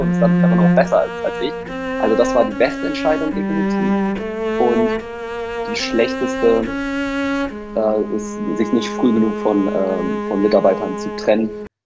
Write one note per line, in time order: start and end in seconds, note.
0.00 0.83 F3
0.83 1.66 A#3
1.68 2.51 C4
2.51 3.32 C#4
3.32 4.15 G3
4.18 5.00 A3
5.00 5.79 A#3
5.79 6.62 C4
6.66 7.49 C#4
7.49 11.66 G#3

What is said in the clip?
und ist dann darin auch besser als, als ich. Also das war die beste Entscheidung definitiv. Und die schlechteste äh, ist, sich nicht früh genug von, ähm, von Mitarbeitern zu trennen,